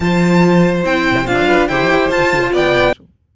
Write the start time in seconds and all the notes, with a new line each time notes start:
0.00 F3 F4 C5 A5
0.83 C4 E4 G5
1.26 D4 F4 F5
1.47 B4
1.68 E4 G4 C5 G5
2.10 F4 A5
2.53 B3 D5 G5